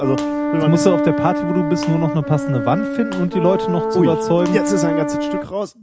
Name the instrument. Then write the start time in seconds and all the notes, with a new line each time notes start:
bassoon
0.00 D4
2.19 C#4
3.30 A3
4.35 D4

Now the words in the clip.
Also Jetzt musst du auf der Party, wo du bist, nur noch eine passende Wand finden und die Leute noch zu Ui, überzeugen, Jetzt ist ein ganzes Stück raus.